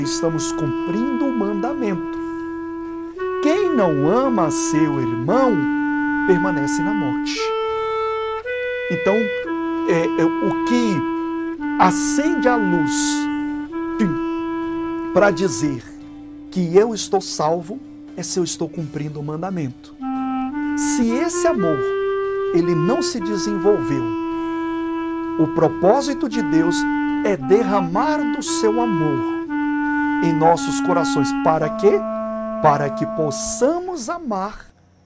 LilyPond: \new Staff \with { instrumentName = "clarinet" } { \time 4/4 \tempo 4 = 57 e'2. fis'4 | e'4 d'2 a'4 | b'4 e'2 d'4~ | d'4 e'2 d'4~ |
d'2. c'8 d'8 | e'16 f'16 g'4 f'8 e'2~ | e'4 d'4 c'8 d'8 e'4 | d'4 cis'4 a2 | }